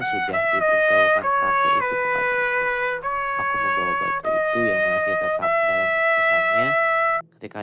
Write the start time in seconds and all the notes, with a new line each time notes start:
0.00 F#5
0.32 E5
0.60 D#5
1.22 C#5
1.80 B4
3.02 C#5
4.24 D#5
5.41 E5